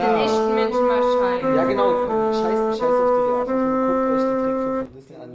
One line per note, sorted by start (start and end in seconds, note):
0.00 0.69 A3
0.69 1.39 B3
1.40 1.73 C4
1.73 2.07 B3
2.07 2.77 A3
2.78 3.46 B3
3.46 4.85 C4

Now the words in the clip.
genau. den echten Menschen wahrscheinlich. Ja, genau. Scheiß, scheiß auf die Realverfilmung. Guckt euch den Trickfilm von Disney an.